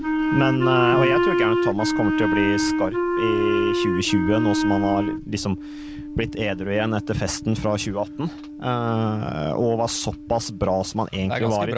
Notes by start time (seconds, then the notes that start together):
0.00 D#4
0.58 F4
1.75 D#4
2.90 F4
4.04 D#4
5.18 D4